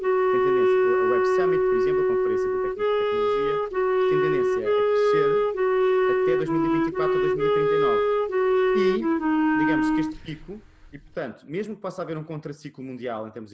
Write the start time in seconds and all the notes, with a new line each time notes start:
0.00 F#4
2.76 G#4
3.70 F#4
4.62 G#4
5.53 F#4
6.43 E4
6.91 F#4
7.36 G#4
8.28 F#4
8.99 E4
9.18 D#4